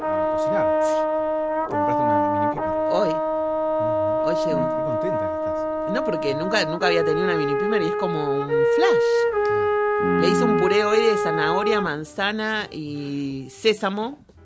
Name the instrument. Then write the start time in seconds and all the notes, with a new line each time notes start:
trombone
0.00 D#4
1.71 D4
2.58 D#4
6.80 G#4
8.48 A#4
9.32 G#4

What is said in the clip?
a, cocinar. Sí. Te compraste una mini piper. hoy, hoy llegó. Qué contenta que estás. No, porque nunca, nunca había tenido una mini pimer y es como un flash. Claro. Mm. Le hice un puré hoy de zanahoria, manzana y sésamo